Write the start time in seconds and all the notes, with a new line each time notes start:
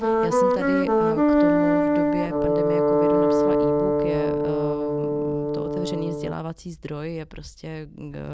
0.00 A3
0.29 B3
0.58 C#4
0.85 A3
1.14 D4
2.29 D3